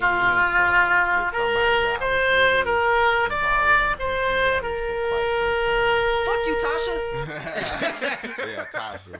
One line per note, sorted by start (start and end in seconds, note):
0.01 1.32 F4
1.32 1.98 A#4
2.00 2.65 C5
2.65 3.29 A#4
3.29 3.95 D5
3.99 4.62 C5
4.62 7.26 A#4